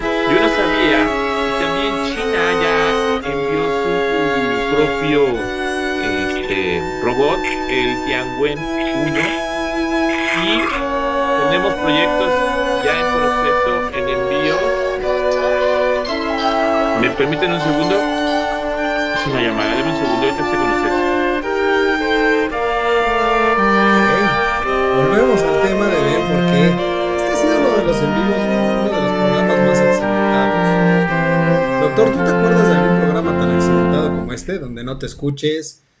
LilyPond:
<<
  \new Staff \with { instrumentName = "violin" } { \time 4/4 \tempo 4 = 56 e''2 fis''4 f''4~ | f''4 fis''4 a''2 | gis''2 fis''2~ | fis''4 cis''4 d''4 e''4 |
fis''4. g''8 a''2 | g''4 f''4 g''4 dis''4~ | dis''4 d''4 dis''4 d''8 c''8 | ais'4 c''4 a'4 f'4 | }
  \new Staff \with { instrumentName = "oboe" } { \time 4/4 b'4 cis''4 dis''4 cis''4~ | cis''4 b'2.~ | b'2 cis''4 b'4 | d''4 cis''4 b'4 a'4~ |
a'2. d''8 c''8 | ais'8 c''8 d''2~ d''8 c''16 ais'16 | c''4. ais'4. a'4 | g'2 f'4 c'4 | }
  \new Staff \with { instrumentName = "horn" } { \time 4/4 gis'2 a'4 gis'4~ | gis'4 fis'2. | e'2 cis'4 d'8 cis'8 | b4 fis'2 e'4 |
d'2 e'4 f'4 | g'8 a'8 ais'2 g'4 | f'2 ais8 c'8 d'4~ | d'4 c'2 a4 | }
  \new Staff \with { instrumentName = "cello" } { \time 4/4 e'8 dis'8 cis'4 c'4 cis'4~ | cis'4 d'4 dis'2 | e'2 ais4 b4~ | b4 ais4 b4 cis'4 |
d'2 cis'4 d'4 | dis'4 ais8 a8 g8 ais8 c'8 ais8 | a8 f8 ais8 a8 g4 fis4 | g8 f8 e8 c8 f4 f,4 | }
>>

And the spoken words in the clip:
yo no sabía, y también China ya envió su propio este, robot, el Tianwen 1, y tenemos proyectos ya en proceso, en envíos. ¿Me permiten un segundo? Es una llamada, denme un segundo, ahorita estoy con ustedes. Volvemos al tema de Ben porque este ha sido uno de los en vivos, uno de los programas más accidentados. Doctor, ¿tú te acuerdas de algún programa tan accidentado como este, donde no te escuches,